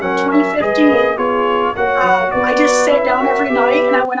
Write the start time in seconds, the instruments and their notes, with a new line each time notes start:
0.00 tuba F#3, trombone C#4, horn A#4, trumpet F#5
0.31 trumpet E5
0.58 tuba G#3, trombone G#4, horn B4, trumpet D#5
0.91 tuba A#3
1.15 tuba B3, trombone F4, horn G#4, trumpet C#5
1.76 tuba A#3, trombone F#4, horn C#5, trumpet F#5
2.02 tuba F#3
2.31 tuba B3, horn B4, trumpet D5
2.89 tuba C#4, trombone E4, trumpet E5
3.19 trombone F#4, horn A#4
3.48 tuba B3, trombone G4, horn B4